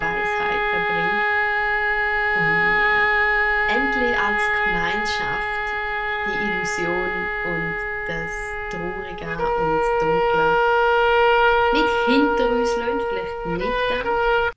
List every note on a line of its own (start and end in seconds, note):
0.00 9.37 G#4
9.38 13.59 A#4
13.59 14.04 B4
14.04 14.51 A#4